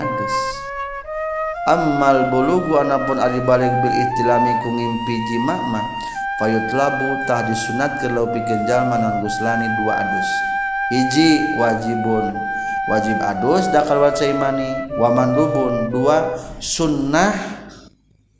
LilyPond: \new Staff \with { instrumentName = "flute" } { \time 4/4 \tempo 4 = 117 c''4 cis''4 dis''4 f''4~ | f''4 dis''2 g''4 | a''4 ais''2. | g''1 |
f''2 g''2~ | g''2. fis''4 | g''2 fis''4 e''4~ | e''4 d''2 b'4 | }